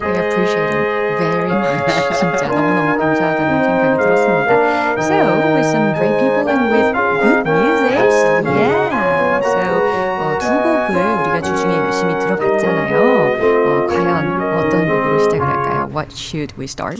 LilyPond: <<
  \new Staff \with { instrumentName = "trumpet" } { \time 4/4 \tempo 4 = 121 dis''2. f''4~ | f''4 gis''4 g''2 | f''2 g''2 | gis''4 g''4 f''4 g''4 |
gis''4 f''8 fis''8 gis''4 ais''4~ | ais''4 gis''2 fis''4~ | fis''4 dis''2. | cis''4 dis''2 cis''4 | }
  \new Staff \with { instrumentName = "horn" } { \time 4/4 c''2. cis''4~ | cis''4 ais'2 c''4~ | c''4 ais'2. | c''4 ais'4 gis'4 ais'4 |
c''4 gis'4 cis''4. b'8 | cis''8 ais'8 dis''4 cis''8 gis'8 ais'4~ | ais'2 gis'8 fis'8 f'4~ | f'4 ais'4 gis'2 | }
  \new Staff \with { instrumentName = "trombone" } { \time 4/4 gis'1~ | gis'4 f'4 dis'2~ | dis'4 d'4 dis'2~ | dis'4 cis'8 dis'8 f'8 dis'8 cis'4 |
dis'4 cis'8 dis'8 f'4 fis'4~ | fis'2 f'4 cis'4~ | cis'4 dis'8 cis'8 b4 c'4 | cis'2 c'4 f'4 | }
  \new Staff \with { instrumentName = "tuba" } { \time 4/4 gis2. cis'4~ | cis'4 d'4 dis'4 c'4 | gis4 ais4 dis2 | gis4 ais8 c'8 cis'8 c'8 ais4 |
gis4 cis4 cis'8 b8 ais8 gis8 | fis4 b4 cis'4 fis4~ | fis4 g4 gis4 a4 | ais8 f8 fis8 dis8 gis4 cis4 | }
>>